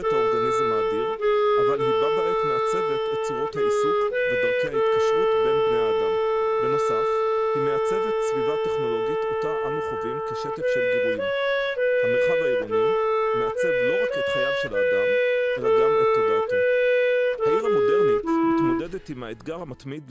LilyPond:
\new Staff \with { instrumentName = "clarinet" } { \time 4/4 \tempo 4 = 102 a'2 gis'4 a'4~ | a'2 gis'4 b'4 | a'1~ | a'1~ |
a'2 b'4 cis''4 | b'4. a'4. b'4 | cis''4 b'4. a'4. | b'4. a'8 gis'4 e'4 | }